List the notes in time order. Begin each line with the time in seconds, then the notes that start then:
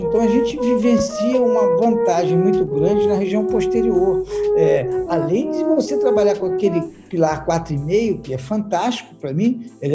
0.00 A#4
0.56 B4
0.82 C#5
1.09 D#5
1.32 B4
1.88 A#4
2.14 F#4
2.67 G#4
3.21 F#4
4.27 G#4
4.81 F#4
5.06 E4
5.33 D#4
5.85 G#4
6.40 F#4
6.63 E4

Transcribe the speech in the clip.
Então a gente vivencia uma vantagem muito grande na região posterior. É, além de você trabalhar com aquele pilar 4,5, que é fantástico para mim, ele